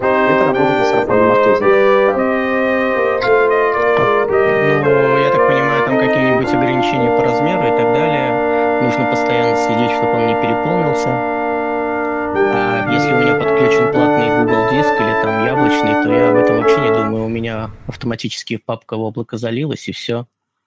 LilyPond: <<
  \new Staff \with { instrumentName = "trumpet" } { \time 4/4 \tempo 4 = 112 c''4 g''4 c''4 d''4 | dis''2 f''8 dis''8 d''4 | dis''4 c''4 d''4 dis''4 | f''1~ |
f''1~ | f''2. g''4 | f''4 e''4 fis''4 a''4~ | a''8 g''8 fis''4 e''8 d''8 e''4 | }
  \new Staff \with { instrumentName = "horn" } { \time 4/4 g'2 c''4 b'4 | c''2. ais'4~ | ais'4 c''4. ais'8 a'8 g'8 | f'4 ais'2.~ |
ais'1~ | ais'1 | a'1~ | a'2 gis'4 a'4 | }
  \new Staff \with { instrumentName = "trombone" } { \time 4/4 dis'4 d'4 dis'4 g'4~ | g'2 f'2 | g'4 f'2 dis'4 | d'1~ |
d'1~ | d'1~ | d'4 cis'4 d'4 e'8 d'8 | e'4 d'4 b4 cis'4 | }
  \new Staff \with { instrumentName = "tuba" } { \time 4/4 c'4. ais8 gis4 g4 | c'4. ais8 a4 ais8 gis8 | g4 a4 ais4 c'4 | d'4 ais2.~ |
ais1~ | ais2. g4 | d4 a4 d'4 cis'4~ | cis'4 d'2 a4 | }
>>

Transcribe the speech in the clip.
И это работает на сарафанный маркетинг. Да. Ну, я так понимаю, там какие-нибудь ограничения по размеру и так далее. Нужно постоянно следить, чтобы он не переполнился. А если у меня подключен платный Google диск или там яблочный, то я об этом вообще не думаю. У меня автоматически папка в облако залилась, и все.